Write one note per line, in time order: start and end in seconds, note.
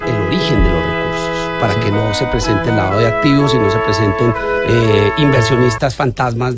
0.00 1.92 E3
0.00 1.91 G#4
0.00 3.36 B4
0.00 1.92 E5
1.91 2.40 B3
1.91 2.39 D#4
1.91 2.40 F#5
2.42 2.89 E3
2.42 2.66 E4
2.42 2.66 G#5
2.66 2.89 D#4
2.66 2.90 F#5
2.89 3.37 G#3
2.89 5.78 E4
2.89 3.38 E5
3.39 4.37 A3
3.39 4.35 A4
3.39 4.34 C#5
4.34 4.86 G#3
4.34 4.82 B4
4.34 4.83 B4
4.82 5.32 A3
4.82 5.78 A4
4.82 5.78 C#5
5.32 5.78 A2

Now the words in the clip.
el origen de los recursos, para Sí. que no se presente el lavado de activos y no se presenten eh, inversionistas fantasmas